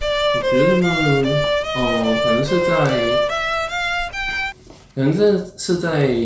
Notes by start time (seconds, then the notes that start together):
0.01 D5
0.41 C5
0.81 F5
1.23 D5
1.64 D#5
2.03 D5
2.47 C5
2.88 D5
3.29 E5
3.68 F5
4.13 G5